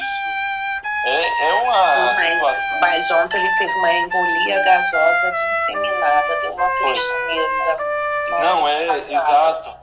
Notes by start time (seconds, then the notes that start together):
0.00 G5
0.83 G#5
1.22 A#5
1.63 G#5
1.73 A#5
1.83 G#5
2.46 G5
3.30 A5
3.66 A#5
4.09 A5
4.54 G5
4.92 F5
5.31 E5
5.73 D5
6.57 C5
6.95 B4
7.36 C5
7.78 D5